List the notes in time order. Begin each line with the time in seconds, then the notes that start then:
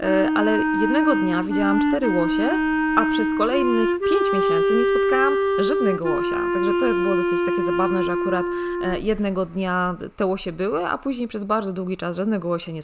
0.00 D#4
1.46 D4
2.00 D#4
3.49 F4
3.99 G4
6.01 F4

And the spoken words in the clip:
ale jednego dnia widziałam cztery łosie, a przez kolejnych 5 miesięcy nie spotkałam żadnego łosia. Także to było dosyć takie zabawne, że akurat e, jednego dnia te łosie były, a później przez bardzo długi czas żadnego łosia nie